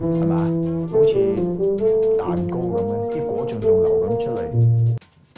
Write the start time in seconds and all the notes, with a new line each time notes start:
0.00 E3
0.91 A3
1.13 G3
1.35 F3
1.58 G3
1.79 A3
2.26 F3
2.70 A#3
3.62 A3
4.06 A#3
4.51 A#2